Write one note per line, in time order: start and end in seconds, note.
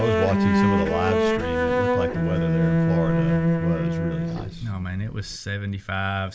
0.00 0.28 A3
0.30 0.86 G3
0.88 1.40 A3
1.40 2.09 B3
2.14 4.36 E3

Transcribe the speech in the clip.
was watching some of the live stream, and it looked like the weather there in Florida was really nice. No man, it was 75,